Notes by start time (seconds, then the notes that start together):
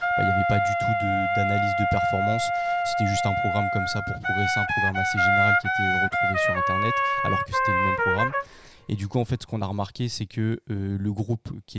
0.00 F5
4.23 F#5
4.67 G#5
4.94 F#5
5.16 F5
5.64 F#5
6.11 F5
6.34 D#5
6.55 C#5
7.52 C5
7.98 A#4
8.17 C5
8.32 C#5